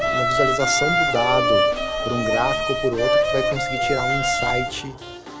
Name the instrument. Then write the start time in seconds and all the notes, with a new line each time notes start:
violin
0.00 E5
0.59 F5
1.14 D5
1.75 D#5
2.97 D5
3.24 D#5
3.55 F5